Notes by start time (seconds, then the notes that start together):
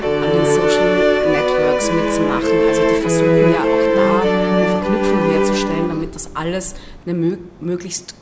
0.00 D3 F#4 A4 D5
0.62 D4
1.23 B3 B4
1.79 G#3 E4
2.40 A3 A4 C5
3.02 E3 G#4 B4
3.59 A3 A4 C5
3.93 G3
4.21 F#3 D4 D5
4.80 G3 G4 B4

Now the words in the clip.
an den Social Networks mitzumachen. Also die versuchen ja auch da eine Verknüpfung herzustellen, damit das alles eine mö möglichst